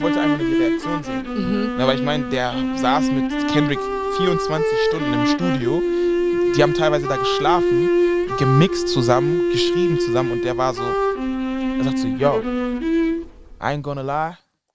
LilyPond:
\new Staff \with { instrumentName = "viola" } { \time 4/4 \tempo 4 = 145 d'4 e'4 d'8 c'8 b4~ | b2 c'2 | d'4 g'2 a'4 | d'4 c'8 f'2~ f'8~ |
f'4 g'4 f'2 | g'4 f'2.~ | f'2 g'4 c'4~ | c'4. b16 a16 b4 e'4 | }